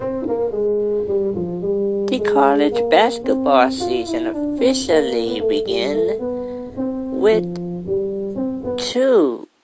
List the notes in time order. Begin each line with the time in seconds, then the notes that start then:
0.00 C4
0.27 A#3
0.51 G#3
1.07 G3
1.35 F3
1.61 G3
2.17 G#3
2.71 A#3
3.23 C4
3.80 F4
4.06 E4
4.33 D4
4.57 C4
4.89 A#3
5.27 B3
5.38 A3
5.65 G3
5.92 A3
6.19 B3
6.76 C4
7.30 F3
7.86 G3
8.35 C4
8.63 B3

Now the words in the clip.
The college basketball season officially begin with two